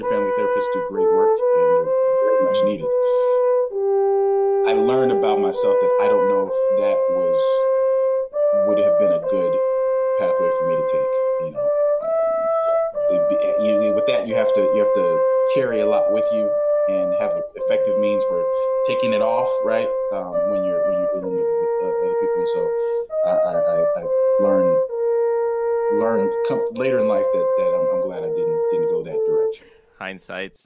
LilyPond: \new Staff \with { instrumentName = "horn" } { \time 4/4 \tempo 4 = 65 b'4 a'8 b'8 c''4 b'4 | g'2 b'4 c''4~ | c''4 d''4 c''2~ | c''8 d''8 e''4 d''4. c''8~ |
c''4 d''2 c''4~ | c''2 d''4 ais'4~ | ais'4 dis''8 d''8 c''4 ais'4~ | ais'4 c''4. ais'4 a'8 | }